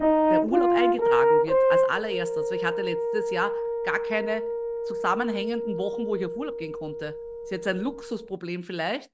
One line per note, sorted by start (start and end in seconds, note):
0.00 0.48 D#4
0.51 0.98 F4
0.98 1.47 A#4
1.48 1.93 C5
1.93 8.32 A#4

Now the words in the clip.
der Urlaub eingetragen wird als allererstes. Weil ich hatte letztes Jahr gar keine zusammenhängenden Wochen, wo ich auf Urlaub gehen konnte. Ist jetzt ein Luxusproblem vielleicht,